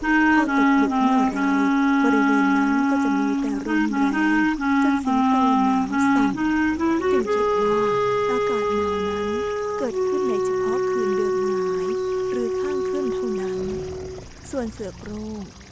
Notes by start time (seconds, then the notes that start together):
0.02 D#4
0.46 C#4
0.88 C4
1.32 C#4
3.65 D#4
3.89 C#4
4.11 D#4
4.57 C#4
5.03 C4
5.88 C#4
6.33 D#4
6.77 E4
6.99 F#4
7.24 G#4
9.88 F#4